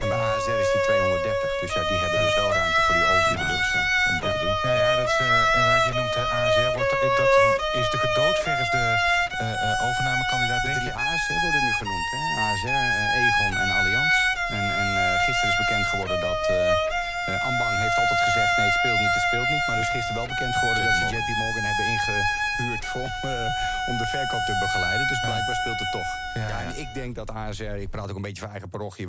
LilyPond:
\new Staff \with { instrumentName = "violin" } { \time 4/4 \tempo 4 = 71 cis''2 dis''4 e''4 | fis''4 dis''4 e''4 dis''4 | cis''4 dis''4 f''4 fis''4~ | fis''4 gis''4 ais''4 gis''4 |
fis''4 f''2 dis''4 | f''1 | fis''4 gis''2 fis''4~ | fis''1 | }